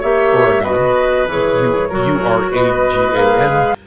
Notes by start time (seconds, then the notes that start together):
0.00 A#3 G4 C#5 E5
0.62 B3 F#4 B4 D#5
1.26 E3 G#4 C#5
1.88 F#3 F#4 A#4
2.51 B3 B4 D#5
3.15 A#3 G#4 F5
3.46 G#3